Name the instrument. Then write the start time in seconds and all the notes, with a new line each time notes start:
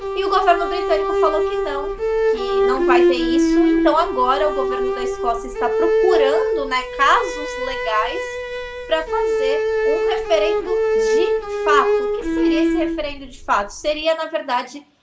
viola
0.00 G4
1.98 A4
2.36 G4
2.77 F4
3.16 E4
3.96 G4
5.54 A4
6.73 B4
9.06 A4
10.24 G#4
10.66 A4
11.41 G#4
12.22 E4